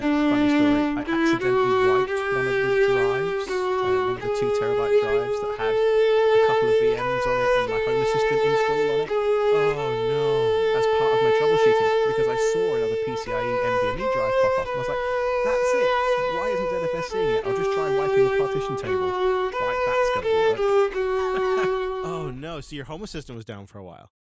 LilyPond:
\new Staff \with { instrumentName = "violin" } { \time 4/4 \tempo 4 = 86 d'4. e'8 fis'4 g'4~ | g'4 fis'4 gis'2 | a'2 b'4 a'4~ | a'4 gis'4 a'2~ |
a'2. b'4 | c''4 b'2.~ | b'8 a'8 g'2 fis'4 | b'4 a'8 g'8 fis'2 | }